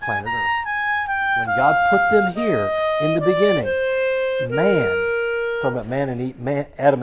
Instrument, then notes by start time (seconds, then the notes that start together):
clarinet
0.00 G#5
0.25 A#5
0.64 G#5
1.07 G5
1.46 F5
2.35 D#5
3.19 D5
3.62 C5
4.49 A#4